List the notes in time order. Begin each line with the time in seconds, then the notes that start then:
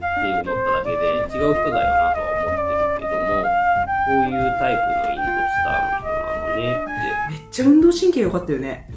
0.01 F5
0.45 C5
0.84 D5
1.29 D#5
1.71 F5
2.14 D#5
2.56 D5
3.00 D#5
3.43 F5
3.86 G5
4.30 F5
5.15 G5
6.02 D#5
6.86 G#5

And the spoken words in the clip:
て思っただけで違う人だよなとは思ってるけども、こういうタイプのインドスターの人なのねって。めっちゃ運動神経良かったよね。